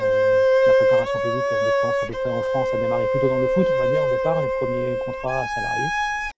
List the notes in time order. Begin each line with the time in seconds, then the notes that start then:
0.00 C5
1.04 C#5
2.12 C5
5.27 G#5